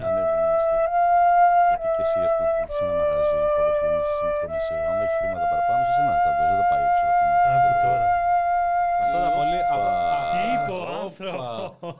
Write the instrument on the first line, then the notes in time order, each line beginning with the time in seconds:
flute
0.00 E5
0.86 F5
1.77 E5
2.68 D5
4.46 E5
5.34 F5